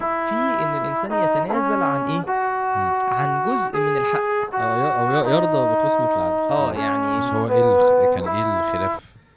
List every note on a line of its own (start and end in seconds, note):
0.00 1.10 E4
1.10 1.47 D#4
1.52 2.27 C#4
2.27 3.73 F#4
3.73 4.48 G#4
4.52 5.25 F#4
5.25 6.75 D#4
6.75 7.47 C#4
7.47 8.22 B3
8.24 8.99 E4